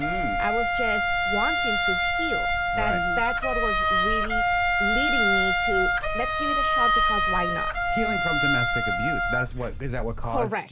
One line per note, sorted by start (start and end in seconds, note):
0.00 3.41 F5
3.41 4.27 D#5
4.29 6.00 F5
6.02 7.73 D#5
7.73 9.45 F5